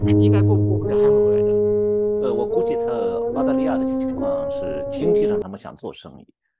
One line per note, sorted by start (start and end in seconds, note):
0.00 0.82 G#2
0.83 2.48 G#3
2.48 3.32 A#3
3.33 4.17 C4
4.18 5.00 C#4
5.00 5.42 G#3